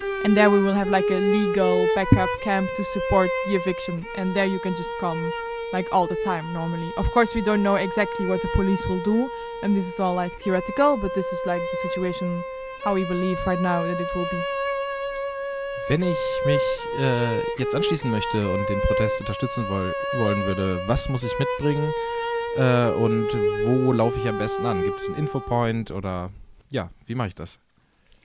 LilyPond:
\new Staff \with { instrumentName = "violin" } { \time 4/4 \tempo 4 = 75 g'4 gis'4 a'8 b'8 c''4~ | c''4 ais'2~ ais'8 a'8 | ais'1~ | ais'4 c''2. |
cis''1 | c''4 ais'4 gis'8 ais'8 c''4 | cis''2~ cis''8 b'8 ais'4~ | ais'8 gis'4. g'2 | }